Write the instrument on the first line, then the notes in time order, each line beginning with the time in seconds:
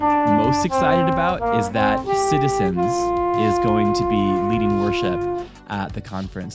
saxophone
0.00 D4
0.67 C4
1.37 A#3
1.71 C4
2.04 G4
2.71 F4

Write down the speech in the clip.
most excited about is that Citizens is going to be leading worship at the conference.